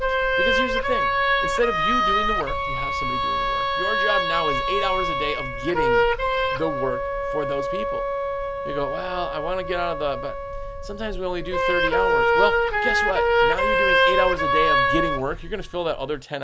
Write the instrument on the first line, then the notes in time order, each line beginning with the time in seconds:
oboe
0.00 C5
0.83 C#5
1.61 D#5
2.45 C#5
5.74 A#4
6.18 C5
6.59 C#5
11.51 C5
11.91 A#4
12.71 G#4
13.14 A#4
13.57 C5
14.37 C#5